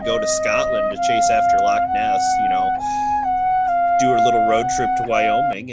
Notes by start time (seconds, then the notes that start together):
0.00 D#5
0.94 F5
1.85 F#5
2.77 G#5
3.23 F#5
3.68 F5
4.60 F#5
5.09 F5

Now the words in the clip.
go to Scotland to chase after Loch Ness, you know, do a little road trip to Wyoming